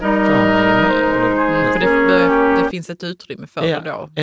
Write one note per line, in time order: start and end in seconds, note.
0.00 0.91 G3
0.00 1.79 D#4
0.00 1.34 A#4
0.00 0.88 D#5
0.88 1.79 G#3
0.88 1.78 C5
1.37 2.26 G#4
1.79 2.69 A#3
1.79 2.71 C#4
1.79 2.70 C#5
2.26 2.71 G4